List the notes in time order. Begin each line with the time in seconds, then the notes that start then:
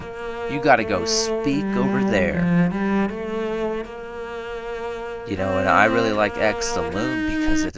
0.00 A#3
0.80 A3
1.52 G3
2.33 F3
2.71 G3
3.09 A3
3.84 A#3
5.36 C4
6.15 A#3
6.92 D#4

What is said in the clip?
You got to go speak over there." You know, and I really like X Saloon because it